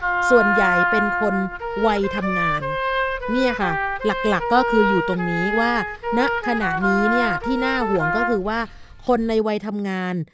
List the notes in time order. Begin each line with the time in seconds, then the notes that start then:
0.00 F4
1.59 A#4
2.02 C5
2.21 D5
2.61 C5
3.20 B4
3.60 G4
3.99 C5
4.39 A#4
5.17 G#4
6.02 A#4
6.42 G#4
6.60 F#4
6.80 F4
7.41 A#4
7.79 A4
7.98 F4